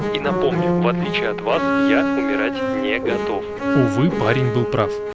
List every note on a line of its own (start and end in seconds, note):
0.00 0.26 G#3
0.28 0.53 F#3
0.54 1.03 F3
1.03 1.54 G#3
1.55 2.53 C#4
2.53 3.04 C4
3.08 3.58 G#3
3.58 4.09 C#4
4.12 5.13 G#3